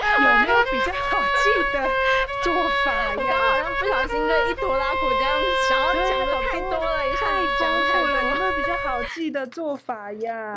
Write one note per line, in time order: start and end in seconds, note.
0.01 0.46 G#4
0.46 0.65 A#4
0.65 0.88 C5
0.92 1.82 C#5
1.82 2.27 C5
2.27 3.18 C#5
3.18 3.63 C5
3.64 3.84 C#5
3.84 4.07 C5
4.08 4.54 A#4
4.57 6.80 C5
6.80 9.07 C#5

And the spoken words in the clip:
有没有比较好记的做法呀？我刚刚好像不小心就一拖拉骨这样子，想要讲的太多了，一下太丰富了，有没有比较好记的做法呀？